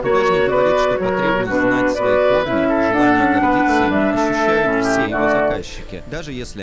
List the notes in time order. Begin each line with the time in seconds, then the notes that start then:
0.00 A#3 F#4 C#5
0.48 B3 B4 D5
0.97 F#3 A#4 C#5
1.21 E4
1.35 F#4
1.45 B2 D4 F#4 B4
1.94 B3 F#4 B4 D5
2.44 C#4 E4 E5
2.69 A4
2.91 D4 F#5
3.17 C#4
3.40 B3 B4
3.67 A3
3.89 G3 E5
4.14 A3 A4
4.61 A2 C#4
4.83 G4
5.08 D3 A3 F#4 D5